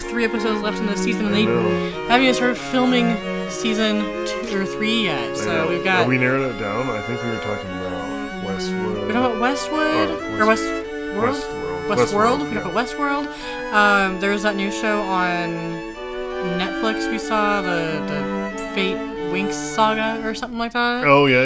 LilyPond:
<<
  \new Staff \with { instrumentName = "violin" } { \time 4/4 \tempo 4 = 94 ais'2 cis''4 dis''4 | f''4 dis''2 cis''4~ | cis''2 f''2 | fis''2 d''2 |
e''4 fis''2.~ | fis''4 gis''4 a''2~ | a''4. g''4. fis''4 | e''2 fis''2 | }
  \new Staff \with { instrumentName = "violin" } { \time 4/4 f'4 fis'4 gis'4 ais'8 c''8 | cis''2 c''4 gis'4~ | gis'2 cis''2~ | cis''4. ais'8 b'2 |
a'1~ | a'4 b'4 cis''2~ | cis''4 d''4. a'4. | b'4 a'2. | }
  \new Staff \with { instrumentName = "viola" } { \time 4/4 cis'4. dis'8 f'4 fis'4 | gis'4 ais'8 fis'8 dis'8 f'16 fis'16 f'4~ | f'2 gis'2 | cis'4 fis'2 g'4 |
e'4 d'2.~ | d'2 e'2~ | e'4 fis'4 e'4 d'4~ | d'4 cis'4 d'4 cis'4 | }
  \new Staff \with { instrumentName = "cello" } { \time 4/4 ais8 gis8 fis4 f4 dis4 | cis8 f8 fis8 dis8 gis4 cis4~ | cis2 cis'4 b4 | ais8 gis8 fis4 b2 |
cis'4 d'4 d2 | d'4 b4 a2~ | a4 b4 cis'4 d'4 | g4 a4 d2 | }
>>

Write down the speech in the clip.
three episodes left in the season, and I they know. haven't even started filming season two or three yet. So we've got Are we narrowed it down? I think we were talking about Westwood. We talk about Westwood or West- West World. Westworld. Westworld. Westworld, We talk about Westworld. Um, there's that new show on Netflix we saw the the Fate Winx saga or something like that. Oh yeah,